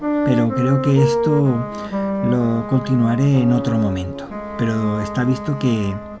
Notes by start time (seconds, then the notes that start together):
0.00 D4
0.48 C4
0.94 A#3
1.42 G#3
1.90 G3
2.37 G#3
3.31 C#3
4.30 G#3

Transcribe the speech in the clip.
Pero creo que esto lo continuaré en otro momento. Pero está visto que